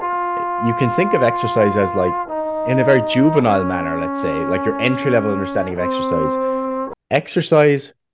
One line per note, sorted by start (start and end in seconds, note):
0.00 2.28 F4
2.28 3.42 D#4
3.44 5.74 C#4
5.75 6.90 C4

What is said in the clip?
you can think of exercise as like in a very juvenile manner, let's say, like your entry level understanding of exercise. Exercise